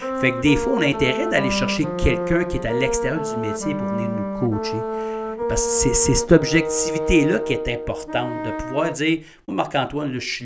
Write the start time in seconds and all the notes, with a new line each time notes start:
0.00 C4
0.45 A#3
0.92 A3
1.35 G3
1.80 F3
2.67 A#3
3.14 A3
3.59 G3
4.50 A3
5.36 A#3
6.29 D#3
8.06 D#4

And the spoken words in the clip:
Fait que des fois, on a intérêt d'aller chercher quelqu'un qui est à l'extérieur du métier pour venir nous coacher. Parce que c'est- cette objectivité-là qui est importante, de pouvoir dire Moi, Marc-Antoine, je suis